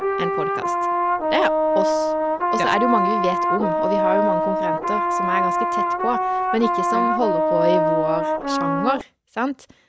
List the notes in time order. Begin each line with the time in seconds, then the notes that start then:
0.00 G4
0.62 F4
1.19 D#4
2.39 F4
3.61 D#4
4.82 F4
5.99 F#4
6.59 F4
7.19 D#4
8.40 C#4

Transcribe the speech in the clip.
en podkast. Det er oss. Og så Ja. er det jo mange vi vet om, og vi har jo mange konkurrenter som er ganske tett på, men ikke som Ja. holder på i vår sjanger, sant?